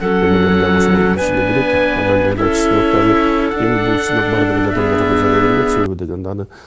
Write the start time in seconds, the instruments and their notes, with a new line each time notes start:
0.00 cello F#3, viola C#4, clarinet A4, oboe F#5
1.15 cello B3, viola D4, clarinet B4, oboe G#5
2.37 cello C#4, viola E4, clarinet A4, oboe E5
3.49 cello D4, viola D4, oboe F#5
4.70 viola B3, clarinet G#4, oboe E5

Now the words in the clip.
эмелер дагы ошолордун ичине кирет. Анан жана чеснок дагы эми бул чеснок баардык эле адамдарга жага бербейт себеби дегенде аны